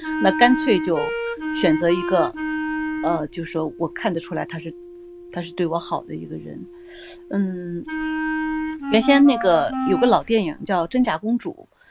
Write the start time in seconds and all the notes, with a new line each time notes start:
0.00 D#4
0.92 A#4
1.37 D#4
1.85 F4
2.33 D#4
3.24 F4
7.85 D#4
8.79 C#4
8.99 C4
9.23 A#3
9.68 C4